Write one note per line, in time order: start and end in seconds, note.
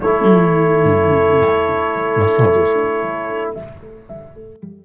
0.00 3.56 A3
0.00 3.56 E4
0.00 3.54 A4
0.00 3.53 C#5